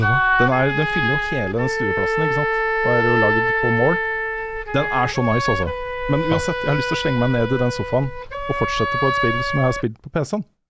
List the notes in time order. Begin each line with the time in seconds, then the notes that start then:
0.01 F#4
0.50 G#4
1.57 A4
4.66 G#4
5.14 C#5
5.66 B4
8.30 C#5